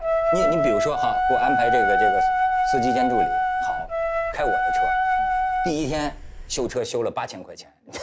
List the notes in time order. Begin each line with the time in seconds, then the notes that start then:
0.00 E5
0.89 F#5
3.88 E5
4.37 F#5